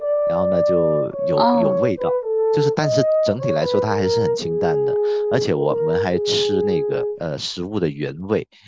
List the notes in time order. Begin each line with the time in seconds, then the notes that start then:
0.00 D5
1.11 C#5
1.97 B4
2.22 A4
2.79 D#5
3.38 C#5
3.60 B4
3.87 A#4
4.40 G#4
5.54 A#4
6.09 G#4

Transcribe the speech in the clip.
然后呢就有有味道。就是，但是整体来说，它还是很清淡的，而且我们还吃那个呃食物的原味，